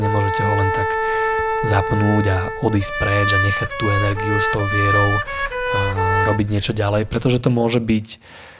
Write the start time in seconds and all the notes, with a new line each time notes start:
0.00 A4
2.79 D5
3.69 C#5
4.15 A4
4.57 D5
5.26 C#5
5.50 B4
5.96 A4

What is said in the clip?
Nemôžete ho len tak zapnúť a odísť preč a nechať tú energiu s tou vierou a robiť niečo ďalej, pretože to môže byť